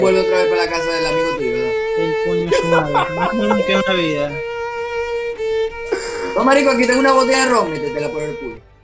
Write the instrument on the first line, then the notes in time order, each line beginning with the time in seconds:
violin
0.00 A4
0.67 B4
1.39 A4
2.47 B4
2.84 C5
4.28 A#4
5.37 A4
5.70 A#4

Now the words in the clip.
vuelve otra vez para la casa del amigo tuyo, ¿verdad? El coño es su madre. Nunca en la vida. No, marico, aquí tengo una botella de ron, métetela por el culo.